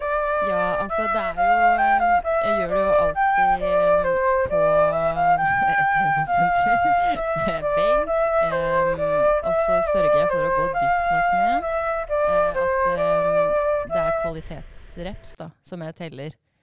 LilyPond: \new Staff \with { instrumentName = "flute" } { \time 4/4 \tempo 4 = 134 d''2 e''4 f''4 | g''8 f''8 e''4 d''4 g''4 | d''4 c''4 d''4 e''8 f''8 | g''2 f''2 |
e''4 d''4 e''4 c''4 | d''4 e''4 d''4 c''4 | f''2 e''4 d''4 | c''4 d''2 e''4 | }